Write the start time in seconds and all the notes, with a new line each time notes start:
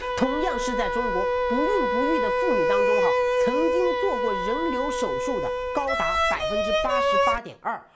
0.00 B4
5.87 E5
6.39 D#5
6.88 C#5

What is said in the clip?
同样是在中国，不孕不育的妇女当中，哈，曾经做过人流手术的高达百分之八十八点二。